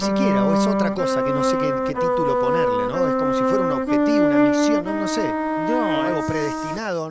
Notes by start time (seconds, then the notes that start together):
0.00 G3
0.97 C4
1.94 B3
2.92 C4
3.86 D4
4.84 D#4